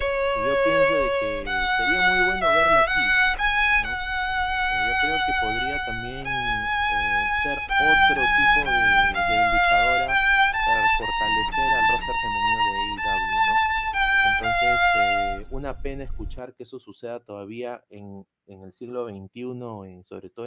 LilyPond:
\new Staff \with { instrumentName = "violin" } { \time 4/4 \tempo 4 = 125 cis''2. fis''4~ | fis''4 e''4 fis''4 gis''4 | fis''1~ | fis''4 gis''2. |
g''4 gis''4 g''4 f''4~ | f''4 g''4 a''4 ais''4 | a''4 ais''2 a''4~ | a''4 g''4 f''2 | }